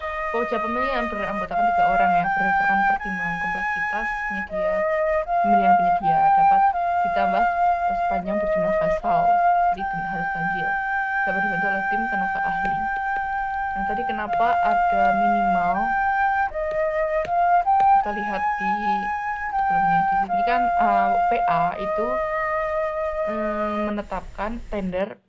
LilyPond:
\new Staff \with { instrumentName = "flute" } { \time 4/4 \tempo 4 = 80 dis''2 f''4 g''4 | gis''2 dis''4 f''4 | g''4 f''2 dis''4 | f''4 g''2.~ |
g''2. f''4~ | f''4 g''4 dis''4 f''8 g''8 | gis''2 g''4 f''4~ | f''4 dis''2. | }